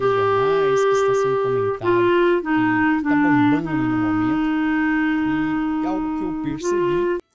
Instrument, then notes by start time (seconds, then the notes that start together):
clarinet
0.00 G4
1.82 F4
2.42 D#4
3.01 D4
3.62 D#4
6.60 F4